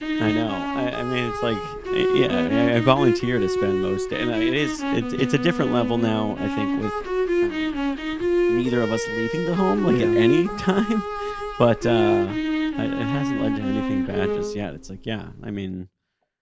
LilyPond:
\new Staff \with { instrumentName = "viola" } { \time 4/4 \tempo 4 = 132 dis'4 cis'4 gis'2 | fis'4 b8 cis'8 dis'8 f'8 fis'4~ | fis'4 dis'8 e'8 dis'8 cis'8 b4~ | b2 cis'4 gis'8 fis'8 |
f'8 dis'8 cis'8 dis'8 f'4 ais'4~ | ais'4 gis'8 fis'8 f'4 gis'4~ | gis'2 f'4 dis'4 | cis'2 c'4 gis4 | }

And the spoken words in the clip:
i know i, I mean it's like eh, yeah I, I volunteer to spend most and I, it is it's it's a different level now i think with um neither of us leaving the home like at any time but uh I, it hasn't led to anything bad just yet it's like yeah i mean